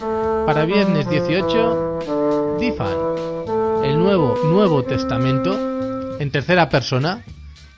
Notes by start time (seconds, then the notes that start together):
0.00 A3
0.69 G3
1.04 F3
1.36 E3
2.05 D3
2.77 E3
3.45 A3
4.14 B3
4.83 C4